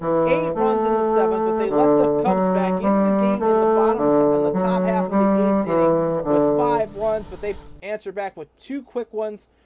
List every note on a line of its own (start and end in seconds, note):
0.00 0.54 E3
0.54 1.67 A3
1.69 2.25 D3
2.25 2.81 F#3
2.81 3.38 G3
3.39 3.95 A3
3.96 4.53 D3
4.53 5.09 F#3
5.10 5.65 G3
5.65 6.22 E3
6.23 6.80 D3